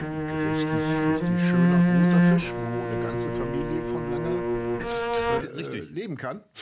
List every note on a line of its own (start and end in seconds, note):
0.00 1.20 D#3
1.20 2.40 F3
2.41 4.81 A#2
4.81 5.41 A#3